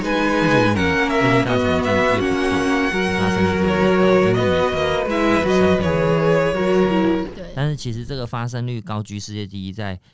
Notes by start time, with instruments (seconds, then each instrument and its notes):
0.00 cello G#3, viola D#4, violin B4 G#5
0.74 cello A#3, viola C#4, violin A#4 F#5
1.09 violin E5
1.45 viola B3, cello B3, violin F#4 D#5
1.84 violin E5
2.18 cello A#3, viola C#4, violin F#5
2.90 cello F#3, viola F#4, violin A#4
3.67 violin C#5
4.33 cello B3, violin B4 D#5
4.73 cello A#3
5.06 cello G#3, viola E4, violin E5
5.43 cello F#3, viola F#4, violin D#5
5.81 cello E3, viola G#4, violin C#5
6.52 cello F#3, viola F#4, violin A#4
6.90 viola E4